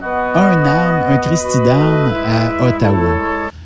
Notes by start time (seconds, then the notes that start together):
0.00 B3 F#4 D#5
1.38 F#4 B4
1.76 A3
2.09 G#3 E4 E5
2.81 A3 A4 C#5
3.15 G#3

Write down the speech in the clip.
un arme, un Christie d'armes à Ottawa.